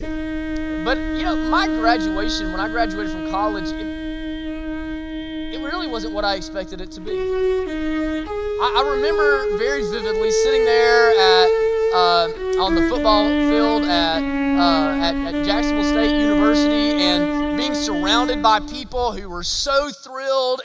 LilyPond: \new Staff \with { instrumentName = "viola" } { \time 4/4 \tempo 4 = 102 dis'1~ | dis'1~ | dis'1 | fis'4 dis'4 gis'2~ |
gis'4 a'2.~ | a'4 fis'8 e'8 d'2 | cis'2 d'2~ | d'1 | }